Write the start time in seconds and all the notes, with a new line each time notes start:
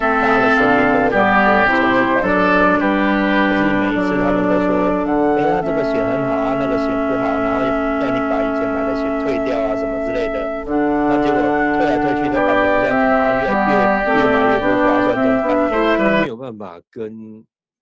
0.00 A3 C4 A4 E5
0.54 D3 F5
1.10 G3 B3 G4 D5
1.65 C3 E4
1.71 C5
2.21 F#3 D4 A4 D5
2.80 G3 G4 B4
3.91 F#3 A4 D5
5.04 D3 F#5
5.60 A3 C#4 E5
10.64 D3 D4 F#5
12.33 B3 G4 D5
12.87 C4 E5
13.46 G3 B3 D5
14.04 A3 C4
14.59 B3 D4
15.13 C4 E5
15.41 B3 D4
15.69 A3 E4 C5
15.97 G3 B4